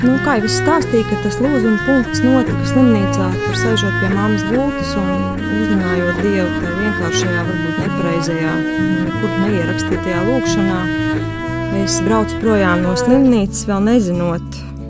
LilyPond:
\new Staff \with { instrumentName = "cello" } { \time 4/4 \tempo 4 = 145 f'4 fis'4 gis'4. fis'8 | f'4 dis'4 cis'2 | gis'8 fis'8 f'4 dis'4 cis'4~ | cis'4 dis'4 fis'8 f'8 dis'4 |
f'4 fis'8 f'8 dis'4 cis'4 | dis'2 e'4 dis'4 | e'2 dis'4 e'4~ | e'2 dis'4 b4 | }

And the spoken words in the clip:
Nu, kā jau es stāstīju, ka tas lūzuma punkts notika slimnīcā, tur sēžot pie mammas gultas un uzrunājot Dievu tajā vienkāršajā, varbūt nepareizajā un nekur neierakstītajā lūkšanā. Es braucu projām no slimnīcas, vēl nezinot,